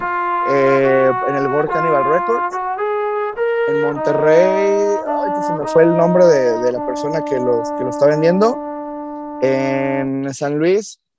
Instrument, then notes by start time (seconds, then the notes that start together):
trombone
0.00 F4
0.83 F#4
1.69 F4
2.51 F#4
2.77 G#4
3.36 A#4
3.95 D#4
5.05 D4
5.63 D#4
6.73 D4